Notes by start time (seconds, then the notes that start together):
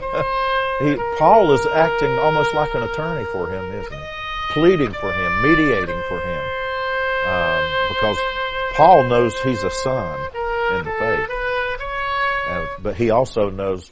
0.00 C5
0.97 A#4
3.90 D#5
4.92 D5
5.87 C5
10.34 A#4
10.85 A4
11.28 B4
11.79 C#5